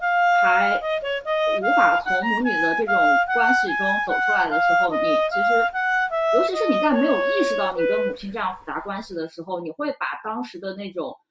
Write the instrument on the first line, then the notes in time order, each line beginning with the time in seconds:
clarinet
0.00 F5
0.80 D#5
1.02 C#5
1.24 D#5
1.61 F5
2.04 F#5
2.22 A#5
2.43 G#5
2.86 F5
3.27 F#5
3.67 G#5
4.08 F#5
4.49 F5
4.89 D#5
5.30 F5
5.72 F#5
6.10 E5
6.52 D#5
6.91 C#5
7.75 B4